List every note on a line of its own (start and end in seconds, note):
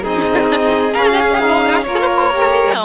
0.00 0.95 C4
0.00 0.91 D#4
0.00 1.85 G#4
0.06 0.93 D#5
0.92 1.38 C#4
0.92 1.87 C#4
0.92 1.83 F5
1.38 1.83 D#4
1.83 2.74 A#3
1.83 2.30 F4
1.83 2.74 A#4
1.83 2.74 C#5
2.31 2.74 G4